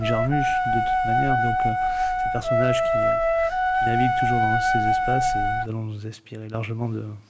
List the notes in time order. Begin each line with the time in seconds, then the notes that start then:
0.00 E5
0.29 F#5
2.42 E5
3.49 F#5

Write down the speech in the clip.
Jarmusch, de toute manière. Donc ces personnages qui qui navigue toujours dans ces espaces et nous allons nous inspirer largement de,